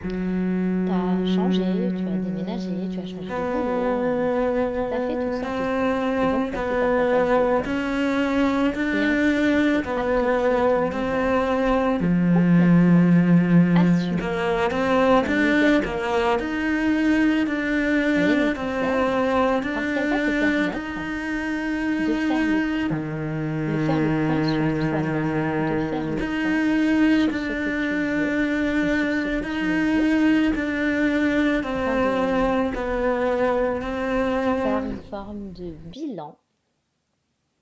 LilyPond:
\new Staff \with { instrumentName = "cello" } { \time 4/4 \tempo 4 = 55 fis2. b4~ | b4 c'4 b4 cis'4 | d'4 b4 c'4 f4~ | f4 ais8 c'8 d'8 ais8 dis'4 |
d'4 c'4 d'4 dis'4~ | dis'4 dis2. | dis'4 d'2 dis'4 | d'4 c'4 b4 c'4 | }